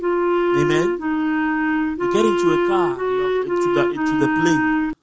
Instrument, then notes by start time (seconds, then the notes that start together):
clarinet
0.00 F4
0.98 D#4
1.97 F4
2.95 F#4
3.45 F4
3.93 D#4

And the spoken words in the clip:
Amen. You get into a car, you're to the to the plane.